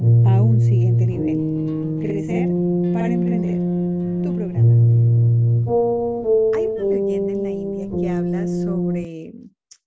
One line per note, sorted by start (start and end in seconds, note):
0.00 1.13 A#2
1.15 2.28 D#3
2.28 4.55 F3
4.55 5.66 A#2
5.66 6.23 A#3
6.23 6.78 A3
6.78 7.91 G3
7.92 9.05 F3